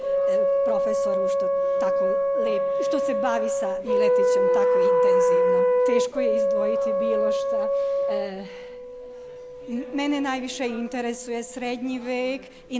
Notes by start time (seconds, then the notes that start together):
0.00 C#5
3.86 B4
6.13 C#5
8.32 B4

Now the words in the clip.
E, profesoru što tako lep, što se bavi sa Miletićem tako intenzivno. Teško je izdvojiti bilo šta. E, mene najviše interesuje srednji vek i